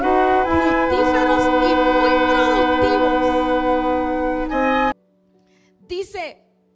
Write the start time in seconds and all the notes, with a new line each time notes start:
0.00 D#4 F#4 B4 F#5
0.44 E4 G#5
0.89 B3 D#4 F#5
4.48 C4 D#5 G#5